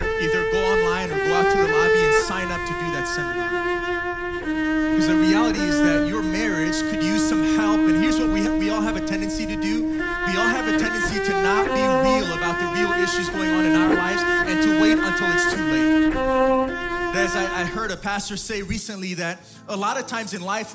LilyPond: \new Staff \with { instrumentName = "cello" } { \time 4/4 \tempo 4 = 108 a'2 g'4 a'4 | f'1 | dis'2 d'4 dis'4~ | dis'1~ |
dis'2 f'4 dis'8 f'8 | g'4 c'4 f'2 | dis'4 f'4 dis'4 f'4 | dis'4 c'4 f'2 | }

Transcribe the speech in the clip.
Either go online or go out to the lobby and sign up to do that seminar. Because the reality is that your marriage could use some help. And here's what we, ha- we all have a tendency to do we all have a tendency to not be real about the real issues going on in our lives and to wait until it's too late. As I, I, heard a pastor say recently, that a lot of times in life